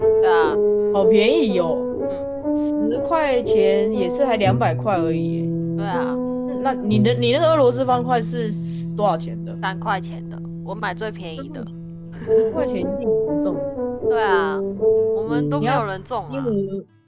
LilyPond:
\new Staff \with { instrumentName = "tuba" } { \time 4/4 \tempo 4 = 122 a4 gis4 a4 b4 | cis'4 d'4 cis'4 a4 | b4 b,4 e2 | b2 b,2 |
e1~ | e1~ | e4 a8 b8 cis'8 a8 d'8 cis'8 | b8 a8 g4 a4 d4 | }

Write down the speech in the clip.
对啊，好便宜哦。嗯，十块钱也是才两百块而已耶。对啊，嗯那你的你那个俄罗斯方块是多少钱的？三块钱的，我买最便宜的。三块钱一定蛮重，对啊，我们都没有人中金啊。额